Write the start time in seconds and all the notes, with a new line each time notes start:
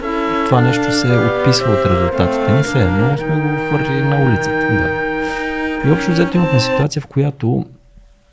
0.00 C#4 E4 A4 E5
0.53 D4 F5
1.06 B3 G4 D5
1.59 C4 C5 E5
1.87 A#3
2.11 A3 C4 F5
2.62 A#3 D4 A#4
3.18 D#3 D#4 G5
5.27 D#4
5.83 C#4
6.32 C4 C5 A5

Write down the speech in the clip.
това нещо се отписва от резултатите ни, се едно сме го хвърли на улицата. Да. И общо взето имахме ситуация, в която